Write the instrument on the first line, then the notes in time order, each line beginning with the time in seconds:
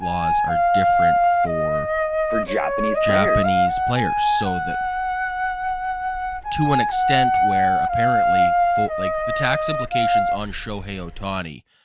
flute
0.00 G#5
0.48 F5
1.46 D#5
2.46 C#5
2.94 D#5
3.43 F5
3.67 F#5
3.94 G#5
4.43 F#5
6.43 G#5
6.90 F#5
7.88 F5
8.87 D#5
9.90 F5